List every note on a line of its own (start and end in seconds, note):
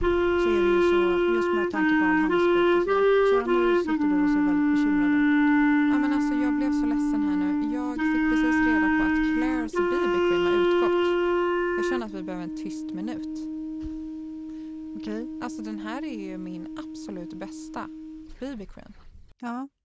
0.01 1.72 F4
1.72 2.29 D#4
2.29 2.85 F4
2.85 3.42 G4
3.45 3.84 F4
3.84 3.96 D#4
3.96 7.96 D4
7.96 9.67 D#4
9.73 12.01 F4
12.01 18.30 D#4